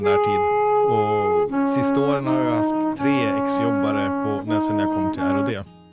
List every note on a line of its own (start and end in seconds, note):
0.00 1.47 G#4
1.47 2.21 C#4
2.22 2.95 D#4
2.95 4.43 C#4
4.44 5.14 D#4
5.14 5.51 C#4